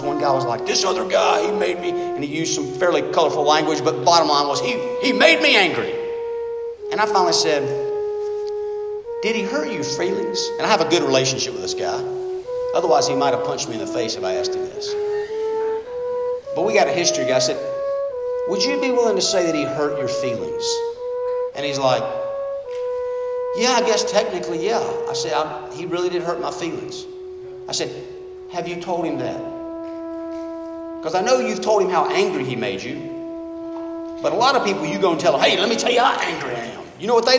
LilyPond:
\new Staff \with { instrumentName = "horn" } { \time 4/4 \tempo 4 = 53 f'8 fis'8 gis'8 f'8 fis'2 | b'4 ais'4 gis'2 | ais'2 fis'4 b'4 | e'8 fis'8 gis'8 a'8 b'8 cis''8 dis''8 cis''8 |
b'4 e''8 cis''8 ais'8 b'8 cis''4 | b'4. ais'4 fis'4.~ | fis'4. e'2 fis'8~ | fis'4 e'4. d'8 cis'4 | }